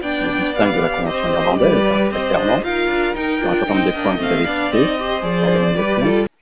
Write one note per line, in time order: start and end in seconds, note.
0.00 1.05 B3
0.00 0.54 D4
0.00 1.04 D5
0.00 0.54 G5
0.54 2.63 G4
0.54 1.05 F5
1.05 1.59 C4
1.05 1.57 C5
1.05 1.57 D#5
1.57 2.11 G3
1.57 2.12 B4
1.57 2.09 D5
2.11 2.36 C4
2.11 2.64 C5
2.11 2.63 D#5
2.36 2.62 D4
2.63 2.87 D#4
2.63 3.14 F4
2.63 3.69 A#4
2.63 3.15 F5
2.87 3.13 D4
3.14 3.40 D#4
3.14 3.41 D#4
3.14 4.19 G5
3.41 3.67 D4
3.41 3.65 F4
3.65 3.93 C4
3.65 3.91 D#4
3.65 4.44 D#5
3.93 4.17 A#3
3.93 4.18 D4
4.17 4.43 A3
4.17 4.44 C4
4.17 4.72 F5
4.44 4.71 B3
4.44 4.72 D4
4.44 4.96 D5
4.71 5.22 C4
4.71 4.98 D#4
4.71 5.23 D#5
4.98 5.20 G4
4.98 5.76 C5
5.20 5.74 F3
5.20 5.73 G#4
5.20 6.27 D5
5.76 6.27 G3
5.76 6.02 G4
5.76 6.02 B4
6.02 6.27 F4
6.02 6.27 A4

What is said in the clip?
nous distinguent de la Convention irlandaise, hein, très clairement sur un certain nombre des points que vous avez cités d'organisation.